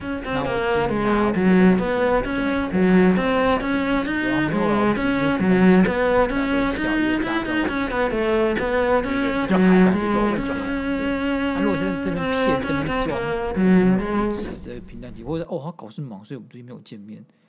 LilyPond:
\new Staff \with { instrumentName = "cello" } { \time 4/4 \tempo 4 = 133 cis'8 c'8 ais4 gis4 fis4 | b4 cis'4 fis4 c'4 | cis'4 dis'4 gis4 cis'4 | fis4 b4 cis'4 dis'4 |
e'8 dis'8 cis'8 b8 a4 b4 | cis'4 fis4 gis4 cis'4~ | cis'2. c'4 | cis'8 c'8 ais4 fis4 gis4 | }